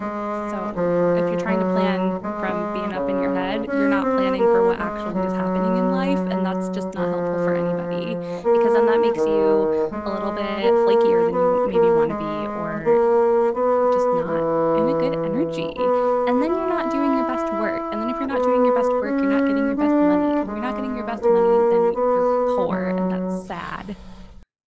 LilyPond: \new Staff \with { instrumentName = "bassoon" } { \time 4/4 \tempo 4 = 82 gis4 f4 fis4 gis4 | cis4 cis'8 c'8 ais8 gis8 fis4~ | fis4. f2 ais8~ | ais8 dis4 gis4 ais4 b8 |
ais8 gis4 ais4 b4 e8~ | e4. b4 e'4.~ | e'4 b4 cis'4 d'4 | gis4 ais4 b4 fis4 | }